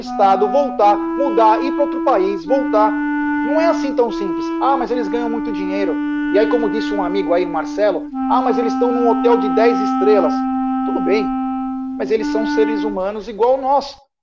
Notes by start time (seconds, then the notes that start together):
0.00 B3
0.81 E4
2.43 D4
4.05 E4
4.88 D4
8.09 C4
12.15 D4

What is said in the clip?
estado, voltar, mudar, ir para outro país, voltar. Não é assim tão simples. Ah, mas eles ganham muito dinheiro. E aí, como disse um amigo aí, Marcelo, ah, mas eles estão num hotel de 10 estrelas. Tudo bem. Mas eles são seres humanos igual nós.